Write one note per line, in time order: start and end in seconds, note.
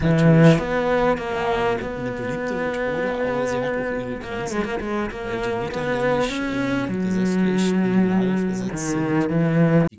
0.01 0.58 E3
0.58 1.17 B3
1.17 1.77 A#3
1.81 4.21 B3
4.21 4.50 A#3
4.50 4.64 G#3
4.64 4.79 A#3
4.80 5.10 G#3
5.10 5.70 A#3
5.71 6.29 B3
6.29 6.88 C#4
6.88 8.68 F#3
8.72 9.29 D#3
9.29 9.88 E3